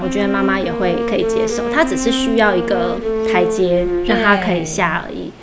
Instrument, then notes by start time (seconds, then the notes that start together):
viola
0.00 C4
0.62 A#3
1.20 A3
1.49 A#3
1.80 C4
2.42 A#3
3.02 A3
3.64 F3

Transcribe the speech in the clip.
我觉得妈妈也会可以接受，她只是需要一个台阶，让她可以下而已。